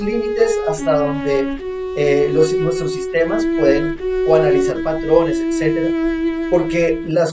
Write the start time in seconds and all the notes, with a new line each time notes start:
0.00 G#4
0.78 C#4
1.59 F#4
3.17 E4
3.98 F#4
4.74 E4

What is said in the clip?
límites hasta donde eh, los, nuestros sistemas pueden o analizar patrones, etcétera, porque las